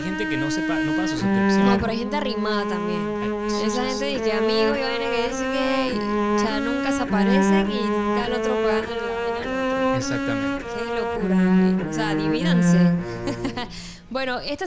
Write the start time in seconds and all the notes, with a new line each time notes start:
0.00 D#4
1.20 G3
1.79 G#3
4.16 A3
4.75 A#3
5.30 C4
5.91 G#3
6.49 C#4
7.09 G3
7.65 G#3
8.24 A3
8.84 A#3
9.44 C4
10.01 C#4
10.60 A#3
11.20 F#3
11.82 D#3
12.40 F3
12.98 A#2